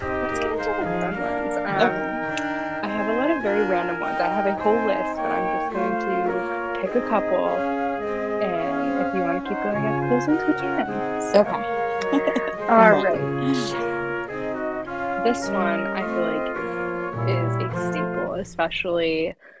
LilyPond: <<
  \new Staff \with { instrumentName = "flute" } { \time 4/4 \tempo 4 = 105 dis''4 f''2 g''4~ | g''4 gis''2 g''4 | gis''4 g''4 f''4 cis''4 | dis''4 f''4 dis''4 f''4~ |
f''8 fis''8 gis''4 fis''2 | f''4 dis''2 cis''4~ | cis''4 dis''4 f''4 dis''4~ | dis''4 cis''2 c''4 | }
  \new Staff \with { instrumentName = "trumpet" } { \time 4/4 g'4 c''8 gis'8 ais'2~ | ais'4 c''4 ais'2 | c''4 cis''4 c''4 ais'4 | gis'1 |
cis''8 c''8 cis''8 c''8 ais'4 gis'4 | cis''2 c''4 gis'4 | ais'4 gis'8 fis'8 f'4 ais'4 | f'2 e'4 f'4 | }
  \new Staff \with { instrumentName = "horn" } { \time 4/4 dis'2 d'4 dis'4~ | dis'2 f'4 dis'4~ | dis'2 f'2 | dis'4 cis'4 gis4 cis'8 c'8 |
cis'8 dis'8 f'4 fis'8 f'8 dis'4 | ais'2 gis'8 fis'8 f'4~ | f'4 dis'4 cis'2 | c'4 f4 g4 a4 | }
  \new Staff \with { instrumentName = "double bass" } { \time 4/4 c'8 ais8 gis8 f8 ais4 dis4 | d'4 c'4 d'4 dis'4 | c'4 ais4 a4 ais4 | c'4 cis'4 c'4 cis'4~ |
cis'4 cis4 dis'8 cis'8 c'4 | ais8 gis8 fis4 gis4 cis4 | ais4 c'4 cis'4 g4 | a4 ais4 ais,4 f4 | }
>>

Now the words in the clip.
let's get into the fun ones. Um, Okay. I have a lot of very random ones. I have a whole list, but I'm just going to pick a couple. And if you want to keep going after those ones, we can. So, Okay. all right. This one I feel like is a staple, especially